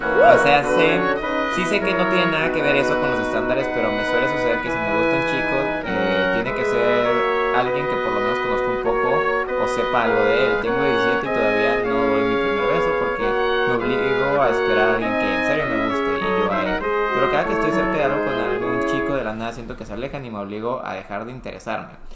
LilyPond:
<<
  \new Staff \with { instrumentName = "oboe" } { \time 4/4 \tempo 4 = 100 fis'4 b'8 cis''8 dis''4 cis''4 | b'2 fis''4.~ fis''16 gis''16~ | gis''4.~ gis''16 fis''4 e''4~ e''16~ | e''8. dis''2 cis''4 dis''16~ |
dis''8. f''4 fis''4 gis''4 f''16~ | f''2 fis''4 f''4 | fis''4 gis''4 e''4 dis''8 e''16 fis''16 | dis''4 cis''4 c''4 cis''4 | }
  \new Staff \with { instrumentName = "trumpet" } { \time 4/4 cis'4 fis'4 b'4 ais'4 | fis'2 b'2~ | b'4.~ b'16 ais'4 b'4 cis''16~ | cis''8. b'2 cis''4 b'16~ |
b'4.~ b'16 cis''4 dis''4 cis''16~ | cis''2. b'4 | cis''4 dis''4. cis''4 c''16 ais'16 | c''4 cis''8 a'8 gis'2 | }
  \new Staff \with { instrumentName = "horn" } { \time 4/4 ais4 b8 cis'8 dis'8 e'4. | dis'2.~ dis'8. e'16~ | e'8. dis'4 cis'4 gis'4 fis'16~ | fis'1~ |
fis'8. gis'4 cis'4 gis'4~ gis'16~ | gis'2 fis'4 gis'4 | fis'4 dis'4 e'8 gis'8 a'8 dis'8 | gis'8 fis'8 e'4 dis'8 e'16 fis'16 e'4 | }
  \new Staff \with { instrumentName = "bassoon" } { \time 4/4 e4 d4 cis8 b,8 fis4 | b,2~ b,8. b4 e16~ | e4.~ e16 fis4 gis4 ais16~ | ais8. b2 ais4 b16~ |
b8. ais8 gis8 ais4 c'4 cis'16~ | cis'4 b4 ais4 gis4 | ais4 c'4 cis'4 fis4 | gis4 a8 fis8 gis4 cis4 | }
>>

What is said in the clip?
O sea, sé... Sí sé que no tiene nada que ver eso con los estándares, pero me suele suceder que si me gusta un chico, eh, tiene que ser alguien que por lo menos conozca un poco o sepa algo de él. Tengo 17 y todavía no doy mi primer beso porque me obligo a esperar a alguien que en serio me guste y yo a él. Pero cada que estoy cerca de algo con algún chico de la nada siento que se alejan y me obligo a dejar de interesarme.